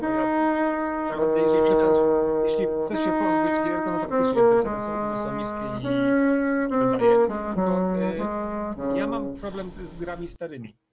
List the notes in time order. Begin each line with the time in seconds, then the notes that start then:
0.00 D#4
1.15 D#3
2.91 D#4
4.10 C4
4.34 A#3
4.64 G#3
5.82 C#4
6.69 C4
6.98 A#3
7.27 G#3
7.55 F#3
8.18 G#3
8.75 C#3